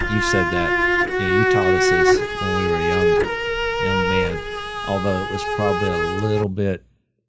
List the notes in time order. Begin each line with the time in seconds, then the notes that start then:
0.00 F4
1.08 F#4
2.15 G#4
3.24 A#4
4.30 G#4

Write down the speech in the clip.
You've said that. You know, you taught us this when we were young, young men, although it was probably a little bit